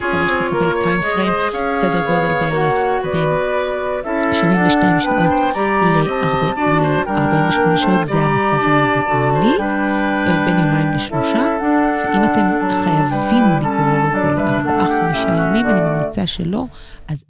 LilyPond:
<<
  \new Staff \with { instrumentName = "flute" } { \time 4/4 \tempo 4 = 119 cis''2 dis''4 f''4~ | f''4 fis''4 d''2 | e''4 fis''4 g''4 ais''4 | a''2 g''2 |
ais''4 a''2 g''4~ | g''2 e''4 fis''4~ | fis''4 a''4 g''4 a''4 | d''8 e''8 fis''4 e''4 d''4 | }
  \new Staff \with { instrumentName = "oboe" } { \time 4/4 gis'4 ais'8 cis''4 c''8 cis''4~ | cis''2 b'2 | a'2 b'8 c''8 d''4 | dis''4 d''8 c''8 ais'4. c''8 |
d''2~ d''8 c''8 b'4~ | b'2 a'2~ | a'2 b'4 a'4~ | a'8 b'8 a'8 g'4 fis'4. | }
  \new Staff \with { instrumentName = "clarinet" } { \time 4/4 f'2 gis'2~ | gis'4 fis'2. | e'4 d'2 g'4~ | g'4 fis'4 d'2 |
g'2 fis'4 d'4~ | d'2 e'4 d'4~ | d'2~ d'8 e'8 cis'4 | d'2 cis'4 a4 | }
  \new Staff \with { instrumentName = "bassoon" } { \time 4/4 cis'8 c'8 ais4 gis4 cis'4 | b4 ais4 b2 | cis'4 d'4 b4 g4 | c'4 d'4 g4 ais8 a8 |
g4 d'4 d4 g4~ | g2 cis'4 d'4 | d4 fis4 g2 | fis8 g8 a4 a,4 d4 | }
>>